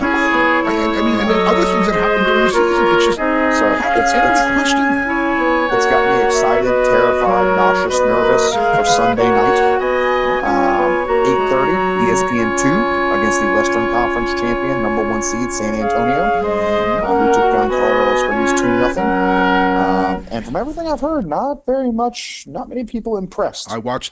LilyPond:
<<
  \new Staff \with { instrumentName = "flute" } { \time 4/4 \tempo 4 = 95 cis''2 dis''2 | cis''4 dis''4 f''4 gis''4~ | gis''4 fis''4 e''8 dis''4 cis''8~ | cis''8 dis''4 f''4 fis''4 gis''8~ |
gis''4. ais''2 gis''8~ | gis''1~ | gis''4 f''4 dis''4 fis''4 | gis''2 fis''2 | }
  \new Staff \with { instrumentName = "oboe" } { \time 4/4 gis'4 cis''2 c''4 | ais'4 gis'2. | cis''2~ cis''8 b'4 ais'8~ | ais'8 b'4 ais'8 b'8 cis''4 dis''8~ |
dis''8 cis''2.~ cis''8~ | cis''1~ | cis''2 c''4 ais'4 | dis''4 cis''8 b'8 ais'2 | }
  \new Staff \with { instrumentName = "clarinet" } { \time 4/4 e'2 a'4 gis'8 fis'8 | f'4 dis'4 cis'2 | e'4 fis'2.~ | fis'4. gis'4 fis'4.~ |
fis'8 f'4 fis'2 f'8~ | f'1~ | f'4 gis'2 cis'8 fis'8~ | fis'4 f'4 cis'2 | }
  \new Staff \with { instrumentName = "bassoon" } { \time 4/4 cis'8 b8 a8 gis8 fis4 gis4 | ais4 c'4 cis'2~ | cis'8 b8 ais4. b4 fis8~ | fis8 b8 ais8 gis4 ais4 b8~ |
b8 cis'8 b8 ais8 gis8 fis4 cis'8~ | cis'1~ | cis'2 gis4 ais4 | b4 cis'4 fis2 | }
>>